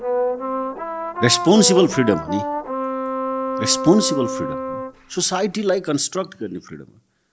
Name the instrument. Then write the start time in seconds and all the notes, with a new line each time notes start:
trombone
0.00 B3
0.38 C4
0.77 E4
1.15 F4
1.51 B3
1.90 E4
2.26 D4
2.65 C4